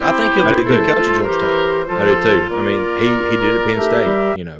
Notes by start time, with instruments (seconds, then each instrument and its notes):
0.00 bassoon C4, clarinet E4, oboe G4, flute C5
0.32 bassoon B3
0.65 bassoon A3, oboe A4
0.94 clarinet F4
1.22 bassoon E3, clarinet G4, oboe A#4
1.86 bassoon F3, clarinet F4, oboe A4
2.48 bassoon A#3, oboe A#4, flute D5
3.74 bassoon A3, clarinet G4, flute E5
4.03 bassoon G3